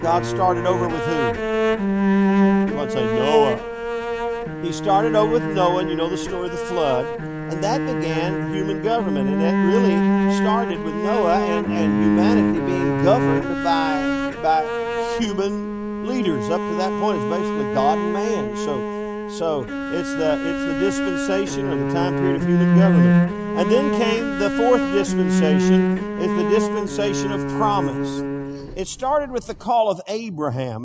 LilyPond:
\new Staff \with { instrumentName = "cello" } { \time 4/4 \tempo 4 = 67 ais,4 ais8 a8 g4 a4 | ais4 dis2 ais4 | dis2 g2 | gis4 gis,4 cis4 cis'4 |
ais4 gis2.~ | gis2 cis'2 | cis4 f4 gis4 cis'4 | fis4 gis4 cis2 | }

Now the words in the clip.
God started over with who? Everyone say Noah. He started over with Noah, and you know the story of the flood. And that began human government. And it really started with Noah and, and humanity being governed by, by human leaders. Up to that point, it's basically God and man. So, so it's the, it's the dispensation or the time period of human government. And then came the fourth dispensation is the dispensation of promise. It started with the call of Abraham.